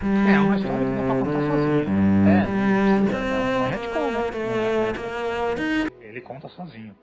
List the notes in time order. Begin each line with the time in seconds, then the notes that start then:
0.01 G3
0.64 C3
1.24 D3
1.86 G2
2.44 G3
3.12 C4
3.73 A#3
4.32 A3
4.96 A#3
5.57 D#4